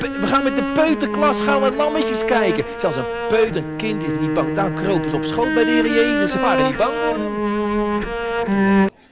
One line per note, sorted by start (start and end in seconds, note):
0.00 0.87 C#4
0.87 1.73 G#3
1.73 2.60 A3
2.60 3.47 A#3
3.49 5.42 D#3
5.42 5.85 D#4
5.86 6.29 D4
6.29 6.73 C4
6.74 7.15 A#3
7.15 8.02 G#3
8.03 8.47 A#3
8.47 8.89 G3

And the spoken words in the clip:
we gaan met de peuterklas gaan we lammetjes kijken. Zelfs een peuter, een kind is niet bang. Daar kropen ze op schoot bij de Heer Jezus. Ze waren niet bang voor hem. Hij ook de leeuw.